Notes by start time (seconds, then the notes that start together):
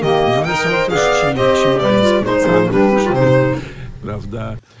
0.00 D#3 A#3 G4 D#5
0.43 D#4 A#4 G5
0.69 C5
0.87 B3 G#4 F5
0.93 D5
1.35 C4 G4 C5 D#5
1.79 G3 B4 D5
2.01 F4
2.22 G#3 D#4 C5
2.45 F3 G#4
2.68 G3 D4 G4 B4
2.92 D#4
3.04 C3 F4
3.14 D#4 C5